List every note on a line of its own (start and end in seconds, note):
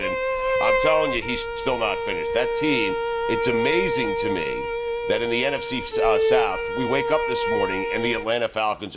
0.00 1.18 C5
1.21 5.90 A#4
5.90 6.48 A4
6.48 8.25 A#4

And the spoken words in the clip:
And I'm telling you, he's still not finished. That team, it's amazing to me that in the NFC uh, South, we wake up this morning and the Atlanta Falcons